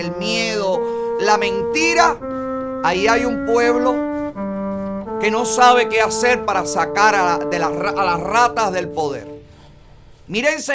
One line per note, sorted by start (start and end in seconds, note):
0.00 0.71 F3
0.71 2.15 A#3
2.19 2.92 C4
2.92 3.60 C#4
3.60 4.32 D4
4.35 5.04 G3
5.04 6.49 A3
6.50 9.39 D3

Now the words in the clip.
el miedo, la mentira, ahí hay un pueblo que no sabe qué hacer para sacar a, de las, ratas del poder. Mírense